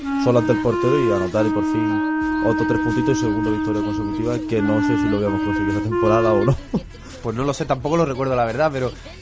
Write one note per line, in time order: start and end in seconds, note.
0.00 0.32 C#4
0.32 0.64 D#4
0.68 1.30 F4
1.30 4.54 D#4
4.54 5.19 D4
5.22 5.87 D#4
5.88 6.53 F4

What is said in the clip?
solo ante el portero y anotar y por fin otros tres puntitos y segunda victoria consecutiva que no sé si lo habíamos conseguido esa temporada o no. Pues no lo sé, tampoco lo recuerdo la verdad, pero,